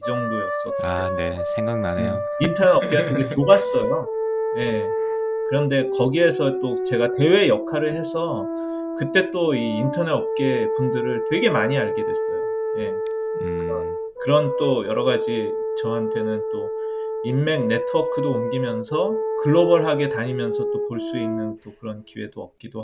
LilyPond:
\new Staff \with { instrumentName = "horn" } { \time 4/4 \tempo 4 = 89 d''4 cis''4 d''2~ | d''4 b'4 a'2~ | a'8 g'8 fis'2 e'4~ | e'2 d'4 a'4~ |
a'1~ | a'4 b'4 a'2~ | a'2 b'2 | a'2 gis'4 e'4 | }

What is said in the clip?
정도였었고 아, 네. 생각나네요. 음, 인터넷 업계가 되게 좁았어요. 예. 그런데 거기에서 또 제가 대외 역할을 해서 그때 또이 인터넷 업계 분들을 되게 많이 알게 됐어요. 예. 음. 그런 또 여러 가지 저한테는 또 인맥 네트워크도 옮기면서 글로벌하게 다니면서 또볼수 있는 또 그런 기회도 얻기도